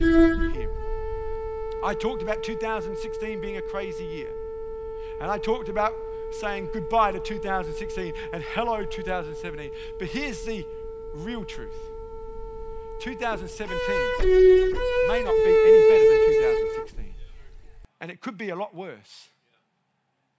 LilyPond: \new Staff \with { instrumentName = "viola" } { \time 4/4 \tempo 4 = 114 e'4 a'2.~ | a'1~ | a'1~ | a'1~ |
a'1~ | a'1~ | a'2 b'4 fis'4 | b'4 a'2. | }